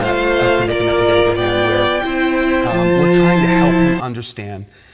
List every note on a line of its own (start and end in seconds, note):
0.00 0.68 A3
0.00 2.03 F4
0.00 0.67 C5
0.00 0.67 F5
0.67 1.34 A#3
0.67 1.35 A#4
0.67 1.34 D5
1.34 2.01 B3
1.34 2.02 D5
1.34 2.67 G5
2.03 2.70 C4
2.03 2.69 E4
2.03 4.00 C5
2.67 4.00 F3
2.67 3.35 F4
2.67 4.00 A5
3.35 4.00 E4